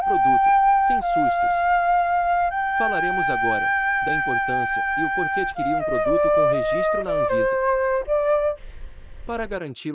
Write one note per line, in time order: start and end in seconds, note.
0.00 1.01 G5
1.01 2.50 F5
2.50 5.53 G5
5.55 5.80 F5
5.80 6.05 D#5
6.05 6.52 D5
6.52 7.03 D#5
7.06 7.29 D5
7.29 8.04 C5
8.06 8.57 D5